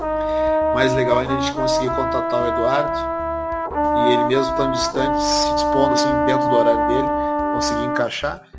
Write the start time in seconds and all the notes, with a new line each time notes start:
0.00 D#4
1.26 C#4
1.55 D#4
1.85 E4
3.74 D4
4.32 E4
4.96 D4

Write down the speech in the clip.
Mais legal ainda a gente conseguir contatar o Eduardo, e ele mesmo tão distante, se dispondo assim dentro do horário dele, conseguir encaixar